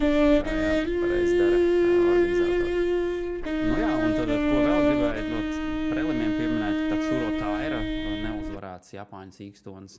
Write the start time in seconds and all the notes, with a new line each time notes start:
0.00 D4
0.45 D#4
0.85 F4
3.44 D#4
4.27 D4
5.15 D#4